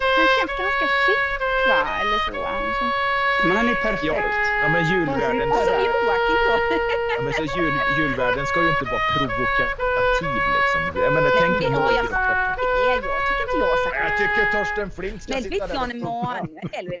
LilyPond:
\new Staff \with { instrumentName = "oboe" } { \time 4/4 \tempo 4 = 129 c''4 cis''2 c''4 | dis''4 cis''2.~ | cis''4 gis'2 ais'4~ | ais'1 |
cis''4. b'8 cis''4 dis''4 | cis''4 b'4 cis''4. b'8~ | b'4 ais'4 fis'4 b'4 | cis''4 b'4 gis'2 | }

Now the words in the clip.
han känns ganska chic va? Eller så. Han känns... Men han är perfekt. Ja, men julvärden, Och som där. Joakim då. ja, men så jul, julvärden ska ju inte vara provokativ. Liksom. Jag menar, Men tänk det har jag målgruppen. det är jag. tycker inte jag har sagt Jag tycker Torsten Flink ska Snällvis sitta där. Jan Emanuel.